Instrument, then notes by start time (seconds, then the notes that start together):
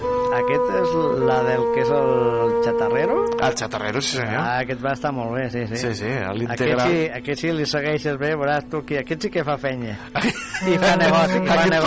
bassoon
0.00 B3
1.19 A#3
3.53 B3
10.60 F#3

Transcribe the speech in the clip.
Aquest és la del que és el xatarrero? el xatarrero sí senyor Ah, aquest va estar molt bé, sí, sí. Sí, sí, Aquest l'integral sí, aquest sí li segueixes bé, veuràs tu que aquest sí que fa fenya. I fa negoci, i fa negoci.